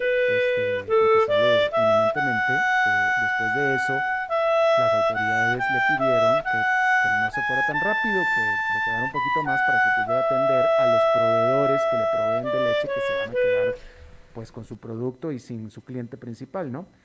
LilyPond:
\new Staff \with { instrumentName = "clarinet" } { \time 4/4 \tempo 4 = 140 b'2 a'4 d''4 | e''4 fis''2.~ | fis''2 e''2 | fis''4 g''4 e''4 fis''4~ |
fis''4 gis''4 a''2~ | a''4~ a''16 b''8. fis''4. e''8~ | e''1~ | e''4 d''4 cis''4 b'4 | }